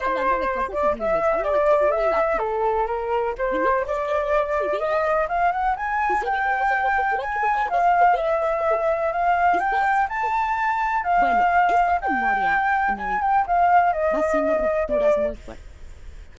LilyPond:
\new Staff \with { instrumentName = "flute" } { \time 4/4 \tempo 4 = 125 c''4. d''8 e''4 d''4 | e''4 a'4 ais'4 c''4 | d''2 dis''4 f''8 fis''8 | gis''4 g''2 gis''4 |
f''4 e''2 f''4 | g''4 a''2 f''4~ | f''4 g''2 gis''8 g''8 | f''4 dis''2 d''4 | }